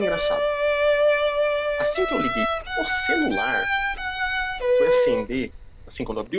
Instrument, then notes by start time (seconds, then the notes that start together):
violin
0.00 D5
1.94 E5
2.66 F#5
3.30 G5
3.97 F#5
4.60 B4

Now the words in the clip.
engraçadas. Assim que eu liguei o celular, foi acender, assim, quando abri